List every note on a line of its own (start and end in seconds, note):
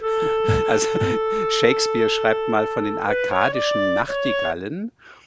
0.00 3.06 A4
3.06 3.31 B4
3.31 3.53 C#5
3.53 4.02 D5
4.08 4.53 C#5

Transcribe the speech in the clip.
also Shakespeare schreibt mal von den arkadischen Nachtigallen